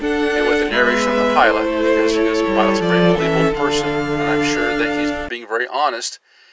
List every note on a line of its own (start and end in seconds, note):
0.00 0.71 D4
0.00 0.69 D4
0.00 0.71 A4
0.00 0.71 F#5
0.69 1.38 G#3
0.69 1.43 B3
0.69 1.41 B4
0.69 1.41 E5
1.38 2.44 A3
1.38 2.82 E4
1.38 5.29 A4
1.38 2.12 C5
2.14 2.81 C#5
2.46 2.80 G3
2.80 3.15 F3
2.80 3.17 F4
2.80 3.16 D5
3.16 3.51 E3
3.16 3.52 C#4
3.16 3.53 E5
3.52 4.57 D3
3.52 5.29 D4
3.52 5.29 F5
4.58 5.29 D4